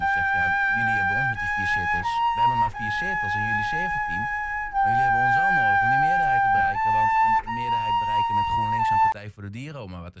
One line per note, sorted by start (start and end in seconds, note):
0.00 1.34 G5
1.34 2.02 G#5
2.02 2.69 A#5
2.73 4.72 G#5
4.72 6.73 G5
6.73 7.40 A5
7.46 8.78 A#5
8.78 9.12 A5